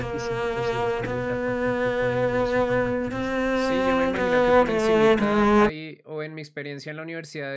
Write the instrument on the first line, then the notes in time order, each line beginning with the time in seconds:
cello
0.00 A#3
1.05 B3
3.11 C4
4.16 B3
4.66 A3
5.19 G#3